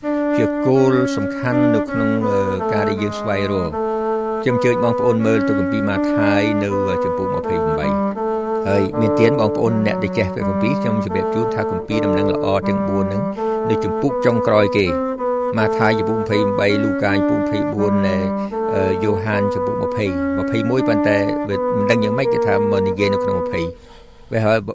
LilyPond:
\new Staff \with { instrumentName = "bassoon" } { \time 4/4 \tempo 4 = 81 d'4 cis'4 d'8 cis'8 b8 a8 | gis4 a4 b4 cis'4 | d'4 b4 a8 g8 a4 | d4 fis4 g4 a4 |
d4 g4 a4 b4 | c'8 b8 a4 b8 cis'8 d'4 | g4 a4 b4 cis'4 | d'4 b4 ais4 b4 | }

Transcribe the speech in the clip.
ជាគោលសំខាន់នៅក្នុងការដែលយើងស្វែងរកខ្ញុំអញ្ជើញបងប្អូនមើលទៅគម្ពីរម៉ាថាយនៅ ចំពោះ28ហើយមានទៀនបងប្អូនអ្នកដែលចេះព្រះគម្ពីរខ្ញុំជម្រាបជូនថាគម្ពីរដំណឹងល្អទាំង4ហ្នឹង នៅចំពុកចុងក្រោយគេម៉ាថាយចំពុក 28លូកាចំពុក 24យូហានចំពុក20 21 ប៉ុន្តែ មិនដឹងយ៉ាងម៉េចគេថាមកនិយាយនៅក្នុង20 វាហើយ